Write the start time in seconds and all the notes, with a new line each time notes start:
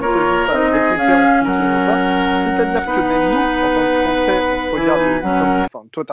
0.00 A#3 F4 A#4 C#5
0.50 C4 D#4 D#5
0.71 G#4
0.96 C#4 F5
1.44 F#3 A#4 F#5
2.84 B3 D#4 B4
4.74 E3 E4 G#5
4.95 D#4
5.20 F#3 C#4 F#5
5.43 A#4